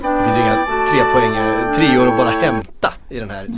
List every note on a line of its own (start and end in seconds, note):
0.00 0.66 B3
0.00 0.31 D4
0.00 1.97 D5
0.00 0.65 G5
0.31 0.64 E4
0.65 2.62 A3
0.65 1.33 F#4
0.65 1.31 A5
1.33 1.66 E4
1.33 2.62 G5
1.66 1.96 D4
1.96 2.62 E4
1.96 2.62 C#5